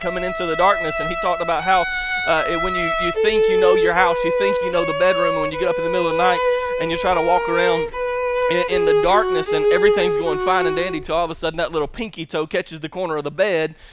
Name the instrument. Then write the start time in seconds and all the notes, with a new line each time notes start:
violin
0.00 E5
1.58 F#5
2.36 E5
3.15 A4
3.95 B4
4.73 C#5
5.52 B4
7.09 A#4
7.92 B4
8.69 G#4
9.09 F#4
9.45 G#4
10.24 F#4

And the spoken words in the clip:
coming into the darkness, and he talked about how uh, it, when you, you think you know your house, you think you know the bedroom, and when you get up in the middle of the night and you try to walk around in, in the darkness and everything's going fine and dandy, till all of a sudden that little pinky toe catches the corner of the bed,